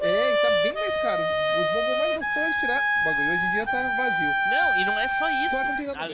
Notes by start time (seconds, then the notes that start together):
0.00 D5
0.74 D#5
2.20 G#5
3.65 G5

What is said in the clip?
É, e tá bem mais caro. Os bombom mais gostosos de tirar o bagulho. Hoje em dia tá vazio. Não, e não é só isso. Só que não tem nada a ver.